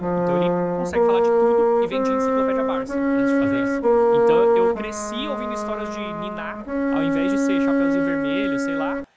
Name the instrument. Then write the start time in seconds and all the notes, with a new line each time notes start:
bassoon
0.00 F3
0.92 A#3
1.90 C4
2.87 C#4
3.82 A#3
4.74 G#3
6.65 C#4